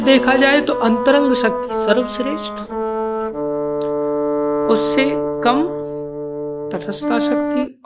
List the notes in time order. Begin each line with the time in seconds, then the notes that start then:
0.00 B2
0.68 B3
1.68 A3
1.98 G#3
2.69 A3
3.31 D3
7.00 D4